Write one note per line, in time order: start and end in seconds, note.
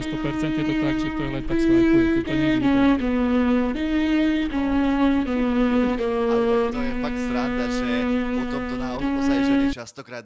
0.00 1.48 D#4
1.49 2.24 E4
2.26 2.61 D#4
2.61 2.98 C#4
3.00 3.74 B3
3.74 4.49 D#4
4.51 5.25 C#4
5.25 5.99 B3
5.99 6.73 A#3
6.73 8.98 B3
9.00 9.73 C#4